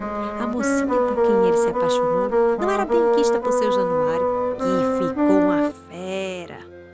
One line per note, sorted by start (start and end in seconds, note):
0.00 0.54 G#3
0.58 0.86 C#4
0.87 1.15 B3
1.15 1.72 A#3
1.72 2.29 B3
2.30 2.57 A#3
2.57 2.85 G#3
2.88 3.41 A#3
3.41 4.55 B3
4.58 5.15 C4
5.15 5.71 D4